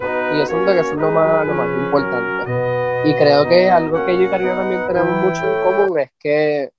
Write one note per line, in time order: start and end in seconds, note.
0.00 0.48 B3
0.00 0.51 D#4
0.00 1.00 F#4
0.00 0.47 B4
0.47 0.97 A#3
0.47 0.96 C#4
0.47 0.97 C#5
0.96 1.22 G#3
0.96 1.45 D#4
0.96 1.95 G#4
0.96 1.96 B4
1.22 1.45 F#3
1.45 1.95 F3
1.45 2.46 C#4
1.95 2.46 F#3
1.95 4.41 F#4
1.95 2.45 A#4
2.45 3.41 B2
2.45 3.43 B3
2.45 3.93 D#5
3.41 3.90 B3
3.41 3.92 D#4
3.92 4.42 A#3
3.92 4.41 C#4
3.92 4.92 F#5
4.42 4.91 B3
4.42 4.92 D#4
4.42 5.39 B4
4.92 5.41 E3
4.92 5.89 E4
4.92 5.89 G5
5.39 5.89 A3
5.39 5.89 C#5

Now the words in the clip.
Y yo siento que eso es lo más, lo más importante. Y creo que algo que yo y Karina también tenemos mucho en común es que